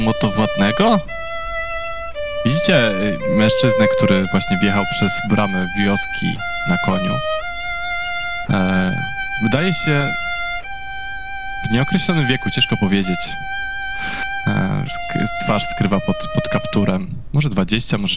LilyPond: \new Staff \with { instrumentName = "violin" } { \time 4/4 \tempo 4 = 113 d''2 e''2 | d''2 c''2 | f''2 g''2 | f''4 dis''4 f''2 |
g''2 f''2 | g''1~ | g''8 f''8 g''2. | f''2 dis''2 | }